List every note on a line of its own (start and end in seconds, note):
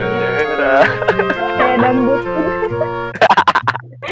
0.00 0.41 F#3
0.00 0.43 A#4
0.00 0.90 C#5
0.00 0.43 F#5
0.43 0.89 C#4
0.43 1.10 G#4
0.43 0.87 F5
0.89 1.34 G#3
0.89 2.01 C5
0.89 1.35 D#5
1.12 1.33 G4
1.33 1.78 A3
1.33 3.12 F4
1.33 1.76 F5
1.76 2.22 A#3
1.76 2.21 C#5
2.01 2.23 A#4
2.23 2.68 F3
2.23 2.68 A4
2.23 2.69 C5
2.68 3.12 A#3
2.68 3.12 A#4
2.68 3.12 C#5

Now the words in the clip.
menyerah. Kayak dangdut.